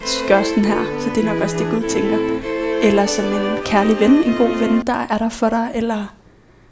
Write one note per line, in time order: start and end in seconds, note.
0.00 0.57 A3
0.00 0.30 C4
0.00 0.30 B4
0.00 0.60 C5
0.30 0.60 E4
0.30 1.21 A4
0.60 1.21 D3
0.60 0.90 F4
0.60 1.80 B4
0.90 1.19 B3
1.19 1.82 E3
1.19 1.49 E4
1.19 1.81 G#4
1.52 1.82 D4
1.80 2.41 A2
1.80 2.43 C4
1.80 2.41 E4
1.80 2.41 A4
2.41 3.01 A3
2.41 3.03 E4
2.41 3.32 A4
2.41 3.02 C5
3.03 3.64 B3
3.03 3.64 D4
3.03 3.61 D5
3.34 4.25 G4
3.61 4.20 C4
3.61 3.94 D#4
3.61 4.82 D#5
3.94 4.25 D4
4.20 4.81 A3
4.20 4.82 C4
4.20 4.82 F4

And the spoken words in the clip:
gøre sådan her, så det er nok også det Gud tænker. Eller som en kærlig ven, en god ven, der er der for dig, eller